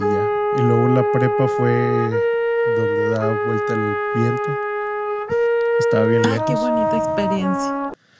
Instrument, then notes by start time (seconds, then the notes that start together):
trombone
0.00 G#4
2.11 A#4
3.21 G#4
5.28 A#4
6.35 D#4
7.39 C#4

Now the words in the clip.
Y ya. Y luego la prepa fue donde da vuelta el viento. Estaba bien Ay, lejos. qué bonita experiencia.